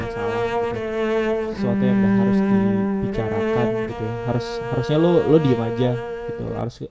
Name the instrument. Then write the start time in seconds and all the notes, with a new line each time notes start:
cello
0.00 A#3
0.74 A3
1.57 G3
3.13 A3
3.88 A#3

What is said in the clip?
yang salah gitu sesuatu yang gak harus dibicarakan gitu ya. Harus harusnya lo lo diem aja gitu. Harus